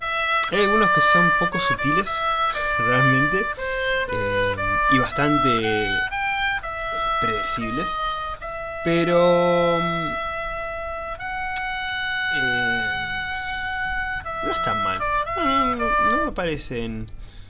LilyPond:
\new Staff \with { instrumentName = "oboe" } { \time 4/4 \tempo 4 = 118 e''4 d''2 cis''8 d''8 | e''4 d''2 c''4 | b'4 d''4 e''4 fis''4 | g''4 e''2 dis''4~ |
dis''8 e''2.~ e''8~ | e''2 fis''2~ | fis''1 | e''4. d''8 e''4 d''4 | }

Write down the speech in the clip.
Hay algunos que son poco sutiles, realmente. Eh, y bastante eh, predecibles. Pero... Mm, eh, no están mal. No, no, no me parecen